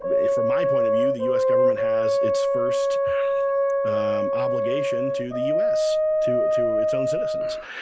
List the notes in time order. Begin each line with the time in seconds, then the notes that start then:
0.00 C#5
1.18 C5
1.76 C#5
5.30 D#5